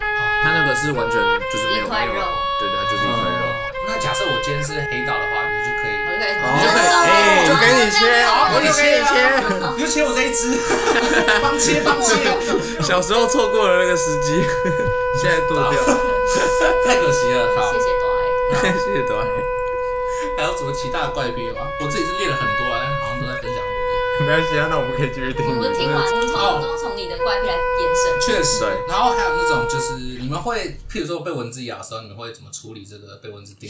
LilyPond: \new Staff \with { instrumentName = "oboe" } { \time 4/4 \tempo 4 = 64 gis'4 ais'8 c''8 cis''2 | c''4 gis'2.~ | gis'2 ais'2~ | ais'2 b'2~ |
b'1~ | b'2. cis''4~ | cis''4 b'2 ais'4~ | ais'4 b'2 ais'4 | }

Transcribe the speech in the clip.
哦，它那个是完全就是没有一块没有，对对，它就是一块肉。哦，那假设我今天是黑道的话，我就可以我，就可以，哦。就可以哎就给你切，我就给你切啊， 你就切我这一只，帮切帮切，小时候错过了那个时机，现在剁掉，太可惜了。好。谢，谢朵爱。谢谢多还有什么其他的怪癖吗？我自己是练了很多啊，但好像都在分享我的。没关系啊，那我们可以继续听我听。们听完，我们从哦都从你的怪癖来延伸。确实，对然后还有那种就是你们会，譬如说被蚊子咬的时候，你们会怎么处理这个被蚊子叮？